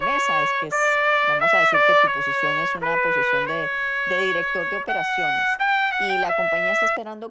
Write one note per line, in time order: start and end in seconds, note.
0.00 0.68 C#5
0.71 1.40 D5
1.40 1.73 E5
1.73 2.07 D5
2.07 2.77 C#5
2.81 3.46 B4
3.46 4.86 C#5
4.87 5.57 F#5
5.59 5.92 G5
5.92 6.09 F#5
6.09 6.26 G5
6.28 6.97 E5